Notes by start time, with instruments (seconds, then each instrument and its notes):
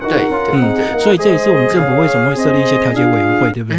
0.00 tuba D#4, trombone F#4, horn A#4, trumpet F#5
0.29 tuba C#4, trombone F4
0.58 tuba C4, trombone D#4, horn G#4
0.87 tuba A#3, horn A#4
1.17 tuba G#3, trombone G#4, horn C5, trumpet D#5
1.76 tuba C#4, horn C#5, trumpet F5
2.35 tuba C4, horn C5, trumpet D#5
2.92 tuba D4, horn F4, trumpet F5